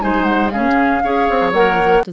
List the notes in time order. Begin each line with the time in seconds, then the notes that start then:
0.00 G#3 D#4 C5 G#5
0.23 F#5
0.50 C#3 C#4 G#4 F5
1.02 C#4 G#4 C#5
1.29 C4
1.53 A#3 A#4 F#5